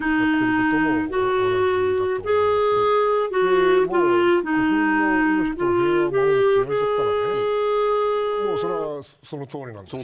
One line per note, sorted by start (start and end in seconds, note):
0.00 1.09 D#4
1.09 2.20 F#4
2.23 3.30 G#4
3.30 3.85 F#4
3.90 4.42 F4
4.42 5.54 D#4
5.56 6.10 F4
6.10 6.66 G4
6.67 8.88 G#4